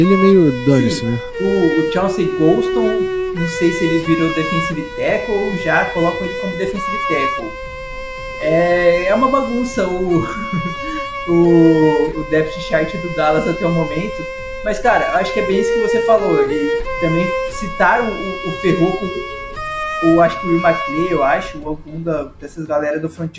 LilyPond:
\new Staff \with { instrumentName = "viola" } { \time 4/4 \tempo 4 = 89 cis''8 b'4. ais'4 fis'4~ | fis'4 b'4 cis''4 b'4~ | b'2 cis''4 c''4~ | c''2. cis''4~ |
cis''4 ais'4 c''2~ | c''2 cis''8 c''8 ais'4 | gis'8 ais'8 c''4 cis''2~ | cis''4 dis''4 cis''2 | }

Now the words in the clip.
Ele é meio dane-se, né? O, o Chelsea Golston não sei se ele virou defensive tackle ou já colocam ele como defensive tackle. É, é uma bagunça o, o, o depth chart do Dallas até o momento. Mas, cara, eu acho que é bem isso que você falou. E também citaram o, o Ferroco, ou acho que o Will McClay, eu acho, ou algum da, dessas galera do front